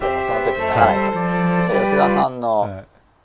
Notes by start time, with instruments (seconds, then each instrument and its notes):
0.00 cello C4, saxophone G4, violin C5, trumpet E5
0.29 cello B3
0.56 cello A3, saxophone A4
0.84 cello G3
1.13 cello F3, trumpet D5
1.68 cello G3, saxophone G4, violin B4
1.96 saxophone F4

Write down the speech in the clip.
それもその時にならないと、そしたら吉田さんのはい。